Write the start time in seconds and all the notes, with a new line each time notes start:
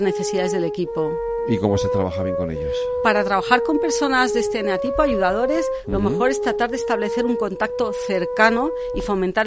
0.00 G#4
0.83 A#4
1.65 B4
2.08 C#5
2.52 B4
3.34 A#4
4.15 G#4
4.56 C#5
5.39 C5
5.84 G#4
6.66 A#4
7.52 B4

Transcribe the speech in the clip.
necesidades del equipo. ¿Y cómo se trabaja bien con ellos? Para trabajar con personas de este eneatipo, ayudadores, lo mejor es tratar de establecer un contacto cercano y fomentar